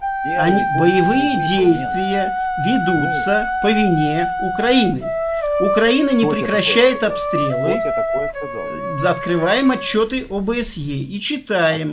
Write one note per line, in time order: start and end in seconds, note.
0.00 1.62 G5
1.62 4.95 F#5
5.01 5.41 E5
5.41 5.83 D5
5.84 7.08 C#5
7.08 7.49 D5
7.49 8.33 E5
8.33 10.00 C#5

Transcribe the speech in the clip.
Они, боевые действия ведутся по вине Украины. Украина не Кто прекращает такое обстрелы. Кто тебе такое сказал? Открываем отчеты ОБСЕ и читаем.